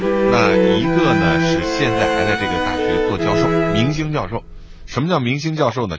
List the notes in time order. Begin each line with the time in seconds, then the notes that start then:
0.00 G3 E4 G4 B4
0.40 F#3 A4
0.82 E3 B4 G5
1.57 A3 C5 F#5
2.38 B3 D#4 B4
2.76 A4
3.16 E3 E4 G#4 E5